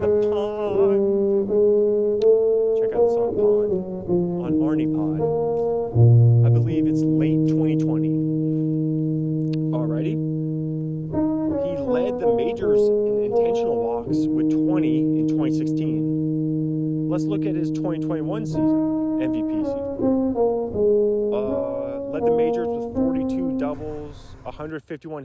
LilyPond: \new Staff \with { instrumentName = "tuba" } { \time 4/4 \tempo 4 = 81 gis4 g4 gis4 a4 | ais8 gis8 fis8 f8 dis4 ais4 | ais,4 dis2.~ | dis2. dis'8 cis'8 |
b8 ais8 gis4 ais4 dis4~ | dis1~ | dis4 dis'4. cis'8 c'8 ais8 | gis4 cis'4 ais4 c'4 | }